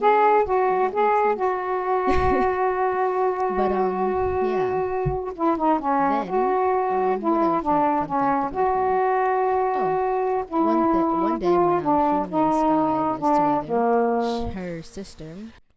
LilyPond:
\new Staff \with { instrumentName = "saxophone" } { \time 4/4 \tempo 4 = 132 gis'4 fis'4 gis'4 fis'4~ | fis'1~ | fis'2.~ fis'8. e'16~ | e'16 dis'8 cis'4 fis'2 e'16~ |
e'8. d'4 cis'4 fis'4~ fis'16~ | fis'2. e'4~ | e'4 f'4 d'4 dis'4~ | dis'4 d'4 ais2 | }